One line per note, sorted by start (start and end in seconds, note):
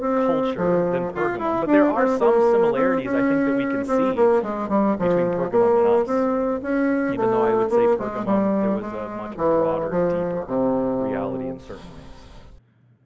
0.00 0.55 C4
0.57 1.12 F3
1.14 1.38 F4
1.38 1.66 E4
1.66 1.93 D4
1.95 2.19 C4
2.19 2.74 A#3
2.74 3.02 C4
3.04 3.86 C#4
3.87 4.14 C4
4.15 4.42 A#3
4.42 4.69 G#3
4.69 4.96 G3
4.98 5.51 F3
5.51 6.06 A#3
6.06 6.61 C4
6.62 7.16 C#4
7.16 7.69 A3
7.69 7.97 A#3
7.99 8.25 G#3
8.25 8.80 G3
8.80 9.35 G#3
9.37 9.90 E3
9.90 10.45 F3
10.47 11.57 C3